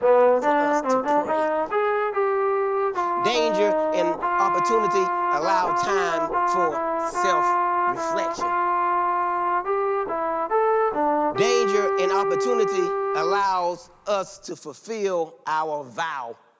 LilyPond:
\new Staff \with { instrumentName = "trombone" } { \time 4/4 \tempo 4 = 143 b4 d'4 c'8 d'8 dis'4 | gis'4 g'2 f'4 | dis'2 f'2~ | f'4 e'8 f'8 g'8 e'8 f'4 |
e'4 f'2 e'4 | f'2. g'4 | e'4 a'4 d'4 g'4~ | g'1 | }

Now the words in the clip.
for us to pray. Danger and opportunity allow time for self reflection. Danger and opportunity allows us to fulfill our vow,